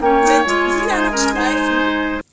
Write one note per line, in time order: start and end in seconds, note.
0.00 0.44 A#3
0.00 0.22 C#4
0.00 0.88 C#5
0.00 0.43 G5
0.22 0.44 D#4
0.43 2.21 G#3
0.43 0.89 F4
0.43 2.19 G#5
0.88 1.11 D#4
0.88 1.10 C5
1.11 1.33 C#4
1.11 1.33 A#4
1.33 2.21 D#4
1.33 2.21 C5